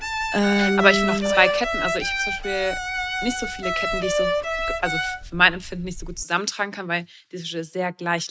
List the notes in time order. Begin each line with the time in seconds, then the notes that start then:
0.00 A5
0.41 F#5
0.79 E5
1.21 D5
1.63 E5
1.99 G5
2.43 F#5
3.62 E5
4.02 D5
4.43 E5
4.82 F#5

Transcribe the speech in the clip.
Ähm, Aber ich finde auch zwei Ketten. Also ich habe zum Beispiel nicht so viele Ketten, die ich so, also für mein Empfinden nicht so gut zusammentragen kann, weil die zum Beispiel sehr gleich